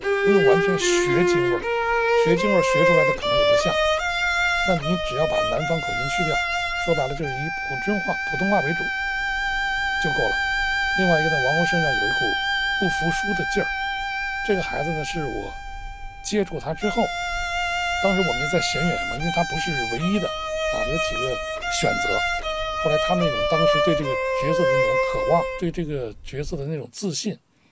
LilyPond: \new Staff \with { instrumentName = "violin" } { \time 4/4 \tempo 4 = 75 g'4 f'4 ais'4 c''4 | d''8 dis''8 f''4 dis''4 f''4~ | f''4 g''2.~ | g''1~ |
g''1~ | g''4 f''2. | g''4 dis''2 f''4 | dis''4 d''4 c''2 | }